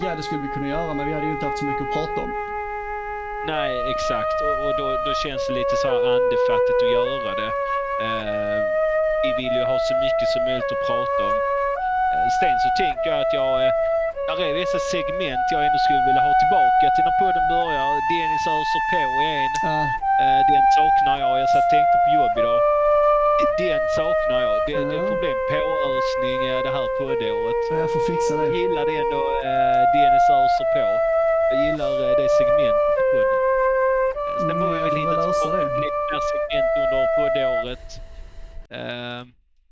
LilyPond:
\new Staff \with { instrumentName = "flute" } { \time 4/4 \tempo 4 = 51 gis'2. dis''4~ | dis''8 cis''8 b'4 cis''4 dis''4 | e''4 cis''4 fis''4 e''4 | cis''4 fis''2 a''4~ |
a''4 g''4 f''4 d''4 | dis''4 c''2 ais'4~ | ais'4 f''4 e''4 d''4 | c''4 d''2 e''4 | }